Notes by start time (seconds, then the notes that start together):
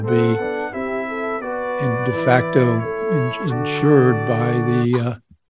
0.00 C4 A4
0.06 A3 F#5
0.37 B3 D4
0.71 C4 E4 G4 E5
1.08 A4
1.40 B3 F#4 B4 D5
2.11 E3 E4
2.79 A3 A4 C#5
3.48 D3 F#4 D5